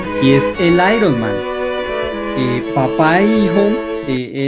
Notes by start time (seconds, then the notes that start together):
0.00 G#3 D#4 B4
0.53 A#3 C#4 C#5 F#5
0.82 F#4
1.06 B3 B4 D5
1.87 A3
2.10 G#3 E4
2.59 A3 A4 C#5